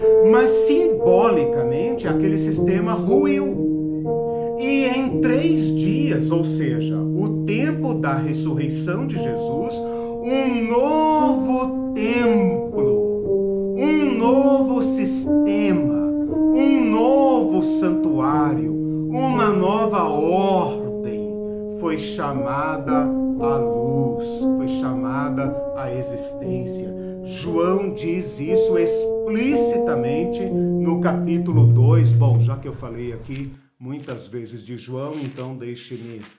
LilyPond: \new Staff \with { instrumentName = "tuba" } { \time 4/4 \tempo 4 = 59 a4 ais4 dis8 f8 g8 dis8 | ais4 dis2.~ | dis4 ais2 c'4 | ais8 gis8 g4 c'4 d'4 |
dis'2 dis4 gis4~ | gis2 cis'8 c'8 ais4 | c'4 cis'4 fis4 gis4 | a4 ais4 f4 ais,4 | }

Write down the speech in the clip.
mas simbolicamente aquele sistema ruiu. E em três dias, ou seja, o tempo da ressurreição de Jesus, um novo templo, um novo sistema, um novo santuário, uma nova ordem foi chamada à luz, foi chamada à existência. João diz isso explicitamente no capítulo 2. Bom, já que eu falei aqui muitas vezes de João, então deixe-me